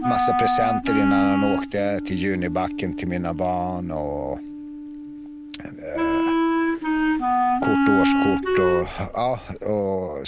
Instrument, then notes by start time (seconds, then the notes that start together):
clarinet
0.00 B3
0.83 C#4
1.64 D4
5.95 E4
6.81 D#4
7.19 B3
7.60 C#4
8.43 F#4